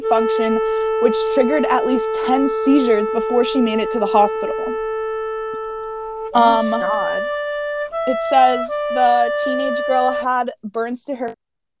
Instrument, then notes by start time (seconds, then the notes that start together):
clarinet
0.00 A4
6.32 D5
7.90 E5
8.68 D5